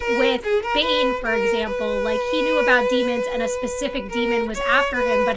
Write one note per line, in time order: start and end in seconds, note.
0.00 0.39 A#4
0.43 0.63 G#4
0.63 0.81 A#4
0.81 1.22 B4
1.25 1.65 A#4
1.65 4.08 B4
4.08 4.49 A#4
4.54 4.93 C#5
4.93 5.34 B4